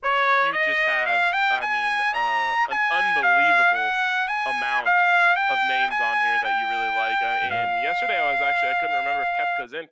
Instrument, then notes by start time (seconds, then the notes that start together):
trumpet
0.02 C#5
0.52 D#5
1.05 F5
1.32 G5
1.61 G#5
2.14 A#5
2.70 G#5
3.23 F5
3.74 F#5
4.28 G#5
4.85 F5
5.35 G5
5.90 G#5
6.44 G5
7.50 F5